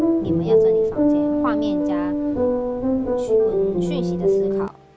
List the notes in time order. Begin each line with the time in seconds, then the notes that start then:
0.00 E4
0.26 E3
0.46 A3
0.95 D4
2.36 B3
2.81 C4
3.05 B3
3.27 A3
3.51 G3
3.73 F3
4.21 G3